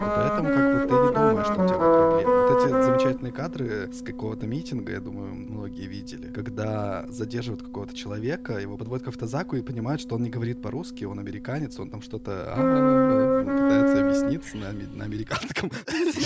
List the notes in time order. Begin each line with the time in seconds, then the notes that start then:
0.00 G#3
0.42 C#4
0.89 B3
1.13 A3
1.34 G#3
1.57 F#3
1.77 E3
2.23 B3
2.70 C4
3.11 B3
12.55 C4
13.45 C#4